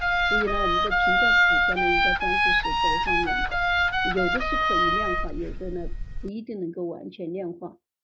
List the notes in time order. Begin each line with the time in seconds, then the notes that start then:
0.00 F5
0.46 D#5
0.90 F5
1.75 G5
2.20 G#5
2.63 A#5
3.06 G#5
3.25 F#5
3.50 F5
3.91 F#5
4.16 F5
4.39 D#5